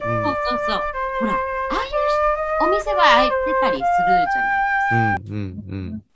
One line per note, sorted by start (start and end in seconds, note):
0.00 0.93 D5
0.93 1.87 C5
1.91 2.35 D5
2.35 2.82 D#5
2.85 3.30 D5
3.30 3.77 C5
3.79 4.25 F5
4.25 5.17 G5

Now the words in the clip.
うんそうそうそう。ほら、ああいうしお店は開いてたりするじゃないですか。うんうんうん。